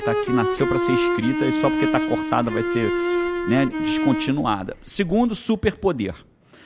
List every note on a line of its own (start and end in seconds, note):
0.00 0.26 G#4
0.26 0.57 F#4
0.60 1.21 F4
1.21 2.46 D#4
2.49 3.70 F4
3.70 4.33 D#4